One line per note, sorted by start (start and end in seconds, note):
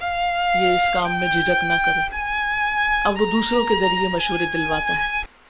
0.00 1.03 F5
1.03 2.09 G5
2.11 3.15 G#5
3.15 4.19 A#5
4.19 5.24 G#5